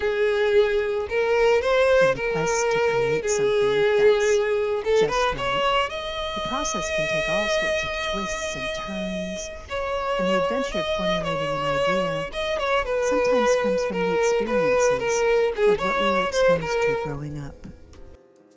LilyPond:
\new Staff \with { instrumentName = "violin" } { \time 4/4 \tempo 4 = 112 gis'2 ais'4 c''4 | ais'2 gis'2~ | gis'4 a'8 b'8 cis''4 dis''4~ | dis''1~ |
dis''2 cis''2 | dis''4 cis''2 dis''8 cis''8 | b'2 ais'4 b'4 | ais'4 gis'8 cis''4 c''8 ais'4 | }